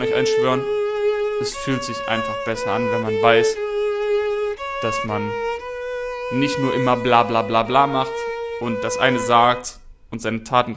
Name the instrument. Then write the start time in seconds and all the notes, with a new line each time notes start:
violin
0.00 A4
0.49 G#4
1.53 C#5
2.53 B4
3.06 A4
3.55 G#4
4.57 C#5
5.08 A#4
5.59 B4
7.64 A#4
8.62 B4